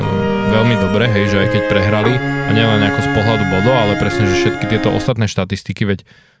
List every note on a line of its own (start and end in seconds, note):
0.00 1.02 G3
0.00 1.02 A#3
0.00 1.02 A#4
0.00 1.03 D#5
1.02 2.03 G#3
1.02 2.02 D#4
1.02 5.08 G#4
1.02 2.04 C5
2.02 4.08 C#3
2.02 3.55 C#4
2.02 5.08 F5
3.57 4.08 D#4
4.08 4.58 C#4
4.08 4.57 F4
4.57 5.08 C4
4.57 5.07 D#4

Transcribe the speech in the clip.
veľmi dobre, hej, že aj keď prehrali a nielen ako z pohľadu bodov, ale presne, že všetky tieto ostatné štatistiky, veď